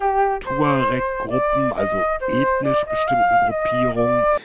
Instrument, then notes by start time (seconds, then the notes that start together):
flute
0.00 G4
0.45 C5
1.29 D5
1.76 D#5
2.20 C5
2.63 D5
2.86 D#5
3.07 F5
3.50 D#5
3.95 D5